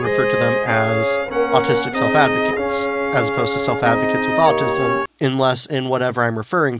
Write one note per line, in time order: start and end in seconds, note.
0.00 0.66 G#3
0.00 1.26 G#4
0.00 0.67 C5
0.00 0.66 D#5
0.66 1.29 C#4
0.66 1.26 C#5
0.66 1.29 F5
1.26 1.92 A#3
1.26 1.92 C#4
1.26 1.89 A#4
1.26 1.93 F#5
1.92 2.55 C4
1.92 2.55 D#4
1.92 4.44 G#4
1.92 2.56 D#5
2.55 3.82 C#4
2.55 3.82 F5
3.83 4.43 C4
3.83 4.77 D#4
3.83 4.45 D#5
4.43 5.06 A#3
4.43 5.06 G4
4.43 5.06 C#5
4.77 5.06 C#4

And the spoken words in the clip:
refer to them as autistic self advocates, as opposed to self advocates with autism, unless in whatever I'm referring